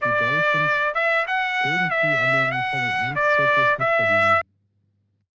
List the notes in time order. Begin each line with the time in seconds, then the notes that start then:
0.01 D5
0.94 E5
1.27 F#5
1.90 E5
2.51 F#5
3.15 D5
3.79 E5